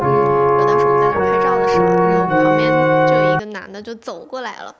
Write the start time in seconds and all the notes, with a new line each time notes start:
0.00 C#3 F4 G#4 C#5
1.13 F#3 F#4 A#4
1.73 F3
2.26 D#3 C5 F#5